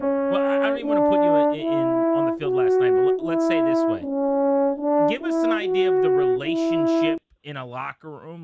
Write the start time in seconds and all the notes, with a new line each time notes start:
0.00 C#4
0.82 D4
1.57 E4
2.41 F#4
3.18 E4
4.00 C#4
4.76 D4
5.20 E4
5.60 F#4
6.43 E4